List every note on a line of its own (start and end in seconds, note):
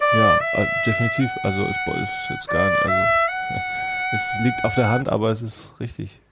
0.00 0.40 D5
0.40 1.20 E5
1.20 2.43 F#5
2.47 2.87 D5
2.87 3.28 E5
3.28 5.02 F#5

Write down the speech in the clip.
Ja, äh, definitiv. Also es ist jetzt gar nicht, also es liegt auf der Hand, aber es ist richtig.